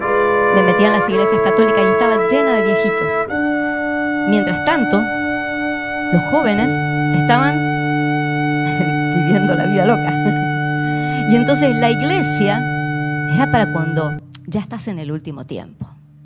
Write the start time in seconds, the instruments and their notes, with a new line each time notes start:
0.00 tuba G#3, trombone F4, horn B4, trumpet D5
1.07 tuba A3, trombone E4, horn A4, trumpet C#5
2.18 trumpet E5
3.28 trombone D4, tuba D4, trumpet F#5
6.57 tuba D3